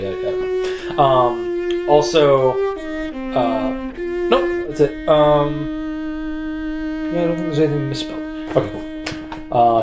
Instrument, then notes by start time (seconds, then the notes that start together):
viola
0.00 F#4
0.81 F4
2.38 G4
2.76 D#4
3.12 C4
3.96 F4
4.69 D#4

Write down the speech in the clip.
yada yada. Um. Also, uh, no, that's it. Um. Yeah, I don't think there's anything misspelled. Okay, cool. Uh,